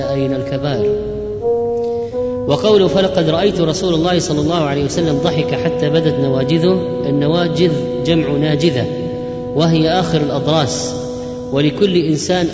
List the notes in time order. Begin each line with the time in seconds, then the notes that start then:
0.01 C#4
0.72 G#3
1.41 A#3
2.11 B3
2.84 C#4
3.50 F#3
4.93 B3